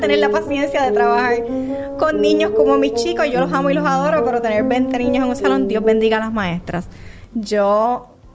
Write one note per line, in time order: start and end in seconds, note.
0.00 0.41 G#3
0.46 0.84 C#4
0.84 1.25 G#3
1.27 1.47 A#3
1.47 1.67 C4
1.67 2.09 C#4
2.12 2.51 G#3
2.51 2.92 A3
2.92 3.33 A#3
3.33 4.15 F3
4.15 4.57 A#3
4.57 4.99 C4
5.02 5.40 C#4
5.40 5.81 G3
5.81 6.22 A3